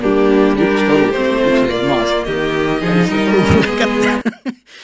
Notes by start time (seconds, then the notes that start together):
0.00 G3 A#3 D4 G4
0.55 D4 G4 A#4
1.11 A3 C4 C5
1.42 F4
1.68 A#3 D5
2.24 D#3 G4 D#5
2.80 F3 D#4 G#4
3.08 G3 A#4
3.38 C#4
3.63 G#3 B3 G#4